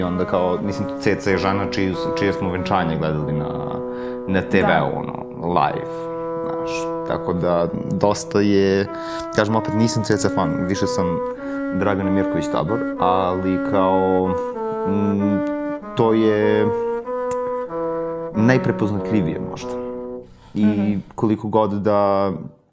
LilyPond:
\new Staff \with { instrumentName = "bassoon" } { \time 4/4 \tempo 4 = 95 gis4 cis4 b,4 e4 | fis4 b,2.~ | b,4 e2.~ | e2 e'4 dis'4 |
cis'4 b4 cis'4 d'4 | cis'8 b8 cis'4. b8 a4 | d'4 gis4 ais4 b4 | e4 fis4 fis,4 b,4 | }